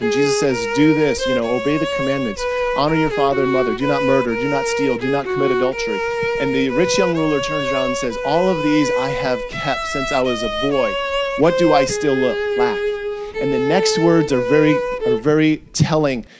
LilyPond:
\new Staff \with { instrumentName = "violin" } { \time 4/4 \tempo 4 = 126 gis'4 ais'4. c''8 cis''4~ | cis''4 b'4 ais'8 gis'8 fis'4 | b'4 ais'4. gis'8 fis'4 | ais'2 b'4 cis''4~ |
cis''4 b'2. | e''4. dis''4 cis''4. | c''4 gis'2. | a'2 b'4. a'8 | }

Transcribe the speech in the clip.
And Jesus says, Do this, you know, obey the commandments, honor your father and mother, do not murder, do not steal, do not commit adultery. And the rich young ruler turns around and says, All of these I have kept since I was a boy. What do I still look, lack? And the next words are very, are very telling.